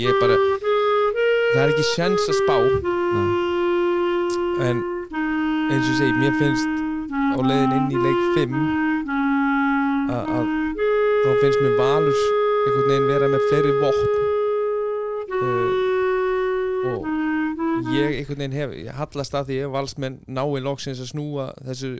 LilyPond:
\new Staff \with { instrumentName = "clarinet" } { \time 4/4 \tempo 4 = 106 g'4 gis'4 ais'4. gis'8 | g'4 f'2.~ | f'4 dis'2.~ | dis'8 cis'8 c'4 f'4 dis'4 |
cis'2 dis'4 gis'4~ | gis'1~ | gis'2. fis'4~ | fis'2 dis'4 e'8 dis'8 | }